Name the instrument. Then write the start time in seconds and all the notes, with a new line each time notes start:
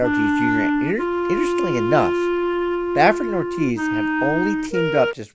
clarinet
0.01 D4
0.95 F4
3.74 D#4
4.70 A#4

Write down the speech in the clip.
Ortiz Jr. Inter- interestingly enough, Baffert and Ortiz have only teamed up just